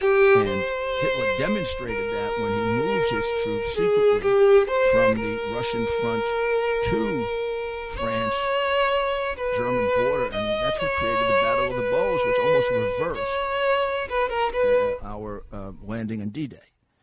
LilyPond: \new Staff \with { instrumentName = "violin" } { \time 4/4 \tempo 4 = 128 g'4 c''2. | ais'1 | gis'4 g'4 c''4 ais'4~ | ais'1~ |
ais'4 cis''2. | b'2 dis''4 cis''4~ | cis''4 b'2. | cis''2 b'8 ais'8 b'4 | }